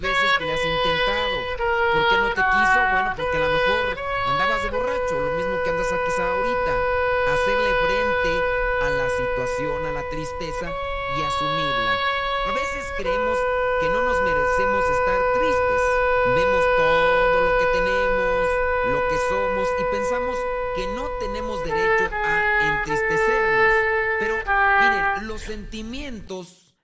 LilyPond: \new Staff \with { instrumentName = "oboe" } { \time 4/4 \tempo 4 = 76 cis''8 b'4. ais'4 fis'4 | b'4 cis''4 b'2~ | b'1~ | b'4. cis''2~ cis''8~ |
cis''8 b'2.~ b'8~ | b'1~ | b'2.~ b'8 a'8 | gis'4 a'2 g'4 | }